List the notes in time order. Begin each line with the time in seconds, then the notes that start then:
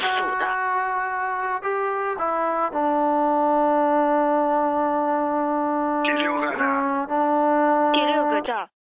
0.01 F#4
1.62 G4
2.18 E4
2.72 D4
6.56 C#4
7.08 D4